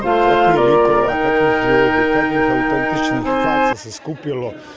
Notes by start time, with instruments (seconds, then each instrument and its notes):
0.00 bassoon A3, clarinet F4, oboe C5, flute F5
0.53 bassoon A#3, oboe A#4, flute D5
1.06 bassoon D#3, clarinet D#4, flute G5
2.67 bassoon D#4
3.22 bassoon C4, oboe C5, flute G#5